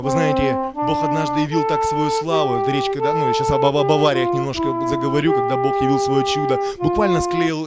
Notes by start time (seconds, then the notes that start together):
0.00 C4
0.72 D4
1.50 A4
2.25 G4
2.96 A4
3.72 G4
4.08 F4
4.51 E4
5.23 G4
6.75 F4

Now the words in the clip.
вы знаете, Бог однажды явил так свою славу. Это речь, когда, ну, сейчас об, об авариях немножко заговорю, когда Бог явил свое чудо. Буквально склеил